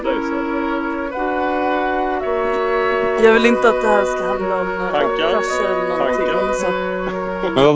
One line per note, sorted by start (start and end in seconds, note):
0.00 1.12 C#4
0.00 1.09 E4
0.00 1.10 A#4
0.00 1.12 C#5
1.10 2.24 D4
1.10 7.42 F#4
1.10 2.19 B4
1.10 2.20 F#5
2.20 3.33 A#3
2.20 3.29 C#5
2.20 3.29 E5
3.29 4.39 B3
3.29 4.38 B4
3.29 4.39 D#5
4.39 4.93 F#3
4.39 4.93 A#4
4.39 5.47 C#5
4.93 5.49 A#3
4.93 6.02 C#5
5.47 6.57 B3
5.47 6.56 D#5
6.07 7.12 B4
6.57 7.66 F#3
6.57 7.66 C#5
7.12 7.66 A#4
7.42 7.66 E4